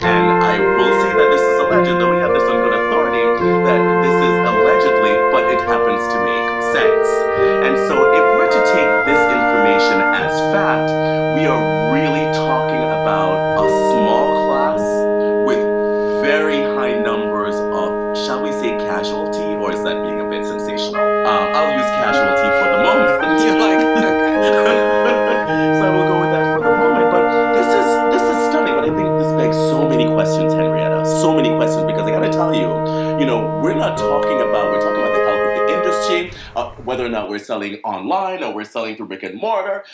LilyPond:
<<
  \new Staff \with { instrumentName = "trumpet" } { \time 4/4 \tempo 4 = 53 c''2 d''4 c''4~ | c''4 d''4 dis''4 f''4~ | f''4 g''2. | ais''4 gis''2.~ |
gis''2~ gis''8 dis''4 f''8~ | f''8 g''4 gis''4 g''4 f''8~ | f''4. g''2~ g''8~ | g''2 dis''2 | }
  \new Staff \with { instrumentName = "horn" } { \time 4/4 a'8 ais'8 c''4. ais'8 a'4 | c''4 ais'2 c''4 | ais'1~ | ais'4 c''2.~ |
c''2.~ c''8 cis''8 | c''8 ais'4 c''4 ais'4.~ | ais'1~ | ais'2 c''2 | }
  \new Staff \with { instrumentName = "trombone" } { \time 4/4 f'1~ | f'2 g'4 f'8 dis'8 | d'4 dis'2.~ | dis'1~ |
dis'2~ dis'8 gis'4.~ | gis'8 dis'2. d'8~ | d'4. dis'2~ dis'8~ | dis'2. gis'4 | }
  \new Staff \with { instrumentName = "tuba" } { \time 4/4 f8 g8 a8 f8 ais4 f4 | a4 ais4 a8 g8 a4 | ais4 dis2. | g4 gis2.~ |
gis2.~ gis8 cis'8~ | cis'8 dis'4 gis4 dis4 ais8~ | ais4. dis2~ dis8~ | dis2 gis2 | }
>>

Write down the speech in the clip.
And I will say that this is alleged, though we have this on good authority, that this is allegedly, but it happens to make sense. And so if we're to take this information as fact, we are really talking about a small class with very high numbers of, shall we say, casualty, or is that being a bit sensational? Um, I'll use casualty for the moment. You're like, okay. so I will go with that for the moment. But this is this is stunning. But I think this begs so many questions, Henrietta. So many questions because I got to tell you, you know, we're not talking about we're talking about the health of the industry, uh, whether or not we're selling online or we're selling through brick and mortar.